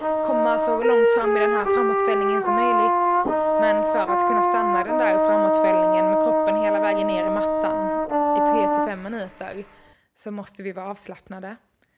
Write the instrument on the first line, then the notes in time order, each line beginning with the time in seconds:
trombone
0.00 D#4
0.81 A#4
1.22 G#4
1.65 G4
2.44 F4
3.27 D#4
4.07 F4
4.86 D#4
8.09 D4